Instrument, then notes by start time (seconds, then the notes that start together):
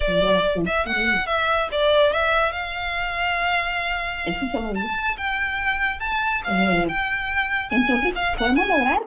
violin
0.00 D5
0.65 E5
0.86 F#5
1.26 E5
1.71 D5
2.12 E5
2.52 F5
4.74 A5
5.17 G5
5.99 A5
6.43 F5
6.88 G5
7.69 G#5
8.15 F5
8.38 F#5
8.55 G#5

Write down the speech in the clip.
pedir oración por ellos. Eso solo Dios. Eh, entonces, podemos lograr